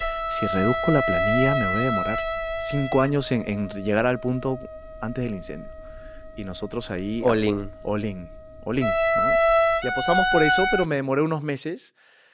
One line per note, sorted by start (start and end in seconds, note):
0.00 3.10 E5
3.10 8.79 D#5
8.80 9.81 E5
9.81 10.85 F#5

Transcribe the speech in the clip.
si reduzco la planilla, me voy a demorar cinco años en, en llegar al punto antes del incendio. Y nosotros ahí... All in. All in, all in, ¿no? Y apostamos por eso, pero me demoré unos meses.